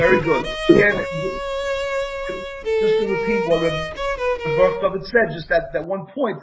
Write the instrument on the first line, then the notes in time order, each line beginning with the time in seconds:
violin
0.00 B4
0.23 A#4
0.44 D#5
0.89 C#5
2.64 A4
3.07 A#4
3.50 D#5
3.96 C#5
4.17 B4
4.38 A#4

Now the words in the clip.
very good. Again, just to repeat what David said, just that, that one point.